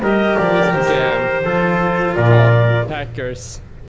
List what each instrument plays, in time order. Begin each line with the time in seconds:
0.00 double bass G3, cello G4, trumpet A#4, clarinet D#5
0.37 double bass F3, clarinet D5
0.73 double bass D#3, clarinet C5
1.44 double bass F3, cello F4, trumpet A4
2.15 double bass A#2, trumpet A#4, clarinet D5